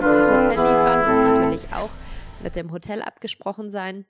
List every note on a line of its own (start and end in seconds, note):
0.00 0.54 D3
0.00 0.26 D4
0.00 0.52 F4
0.00 0.52 B4
0.26 0.52 C4
0.52 1.06 E3
0.52 1.04 B3
0.52 1.59 E4
0.52 1.04 G#4
1.04 1.57 A2
1.04 1.55 C4
1.04 1.57 A4